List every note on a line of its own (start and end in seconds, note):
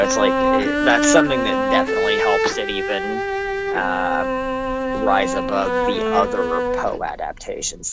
0.00 0.62 C4
0.63 1.25 D4
1.25 1.87 C4
1.87 2.49 A4
2.51 3.76 G4
3.77 5.62 C4
5.62 5.93 B3
5.93 6.23 A3
6.23 6.86 B3